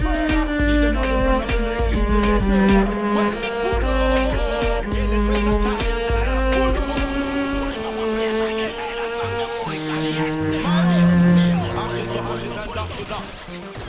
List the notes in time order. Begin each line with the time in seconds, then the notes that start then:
0.00 D#4
0.46 D4
0.95 C4
1.43 A#3
1.94 G#3
2.41 G3
2.86 G#3
3.33 A#3
3.81 C4
4.34 A#3
4.84 G#3
5.78 A#3
6.26 C4
6.77 C#4
7.73 A3
8.69 A#3
9.66 D#3
10.65 F3
11.59 A#2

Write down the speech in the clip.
further? See them now we run up in the eagle desert. Ouais, pull up, il détruit sa carrière. Pull up. Ashes to ashes and dust to dust.